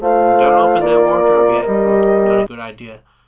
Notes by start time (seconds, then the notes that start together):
0.00 A3 F4 C5 F5
0.80 A#3 A#4 D5
1.64 G3 G4 D#5